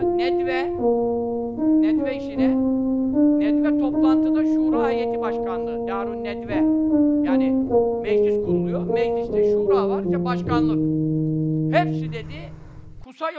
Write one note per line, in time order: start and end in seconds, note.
0.00 0.78 F4
0.78 1.57 A#3
1.57 1.96 D#4
1.96 2.35 C#4
2.36 3.13 C4
3.13 3.92 D4
3.93 4.72 D#4
4.72 6.50 A#3
6.51 6.89 D#4
6.89 7.26 D4
7.26 7.66 C4
7.69 8.05 A#3
8.05 8.44 G#3
8.46 8.86 F3
8.88 9.28 A#3
9.31 9.65 G#3
9.65 10.04 G3
10.04 10.43 F3
10.46 12.04 D#3